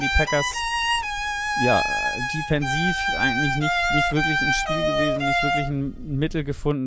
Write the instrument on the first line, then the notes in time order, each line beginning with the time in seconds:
violin
0.00 G5
0.26 B5
0.53 A#5
1.02 G#5
2.61 G5
3.60 F5
4.15 G5
4.66 D#5
5.19 F5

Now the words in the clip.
Die Packers, ja, defensiv eigentlich nicht, nicht wirklich im Spiel gewesen, nicht wirklich ein Mittel gefunden.